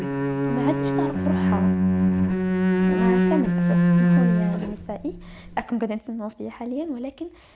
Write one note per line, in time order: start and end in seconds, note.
0.00 1.13 C#3
1.13 2.29 F#2
2.29 3.44 F#3
3.45 4.60 F3